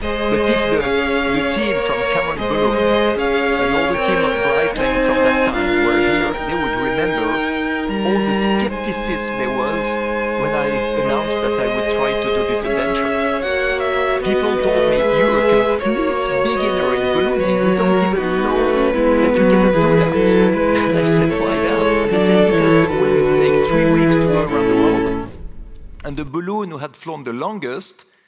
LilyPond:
<<
  \new Staff \with { instrumentName = "violin" } { \time 4/4 \tempo 4 = 76 dis''4 f''4 cis''4 dis''4 | f''4 g''4 gis''4 f''4 | g''2 ais''4 gis''4~ | gis''2 dis''2 |
e''4 fis''8 e''8 dis''4 e''4 | cis''4 dis''4 cis''4 b'4~ | b'2. cis''4 | d''8 cis''8 b'2 a'4 | }
  \new Staff \with { instrumentName = "violin" } { \time 4/4 c''4 cis''2 c''4 | cis''2 c''4 ais'4~ | ais'2. c''4~ | c''1 |
cis''2 b'2 | cis''4. b'4 ais'8 fis'4 | e'8 fis'8 gis'8 a'8 b'8 gis'8 a'4~ | a'2~ a'8 gis'8 e'4 | }
  \new Staff \with { instrumentName = "viola" } { \time 4/4 gis'2 ais'4 gis'4~ | gis'4 ais'4 dis'4 f'4 | dis'1~ | dis'2 gis'2~ |
gis'4 fis'2 gis'4 | fis'2. dis'8. cis'16 | b4 e'2. | d'8 e'8 fis'4 e'8. d'16 cis'4 | }
  \new Staff \with { instrumentName = "cello" } { \time 4/4 gis4 cis'4 ais4 gis4 | cis'4 c'8 ais8 c'4 d'4 | dis'2 g4 gis4~ | gis1 |
cis'4 ais4 b8 a8 gis4 | ais4 b4 fis4 b8 a8 | gis8 fis8 e8 fis8 gis8 e8 a8 gis8 | fis8 e8 d4 e4 a,4 | }
>>